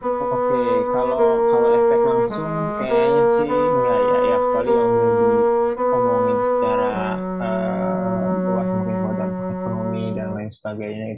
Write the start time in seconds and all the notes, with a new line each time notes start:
0.01 B3
1.16 A#3
2.29 G#3
2.88 A#3
3.47 B3
4.65 A#3
5.76 B3
6.93 F#3